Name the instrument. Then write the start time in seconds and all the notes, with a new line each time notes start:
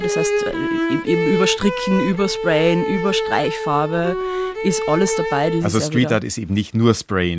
violin
0.00 G#4
0.53 E4
1.05 A4
1.59 B4
2.16 A4
4.02 F#4
4.54 A4